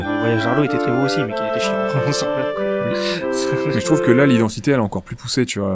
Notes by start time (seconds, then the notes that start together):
0.00 D4 E4 D5 G5
0.35 C#4 E5
0.64 D4 A4 F5
0.70 F4
0.98 G4 B4
1.27 A3 A4 C5 E5
1.61 G3
1.92 F3 D5
2.21 D3
2.53 G3 G4 B4
2.88 F4
3.17 C3 E4 G4 C5
3.83 F3 F4 A4